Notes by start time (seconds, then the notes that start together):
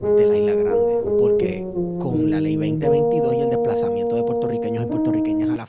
0.01 G#3
0.69 A#3
1.05 G#3
1.40 F#3
1.74 F3
2.10 D#3
2.82 A#3
4.89 D#4